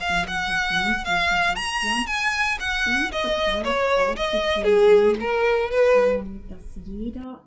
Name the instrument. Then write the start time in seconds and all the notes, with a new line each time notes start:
violin
0.00 F5
0.27 F#5
1.04 F5
1.55 A#5
2.06 G#5
2.59 F#5
3.11 D#5
3.64 C#5
4.16 D#5
4.63 G#4
5.20 A#4
5.70 B4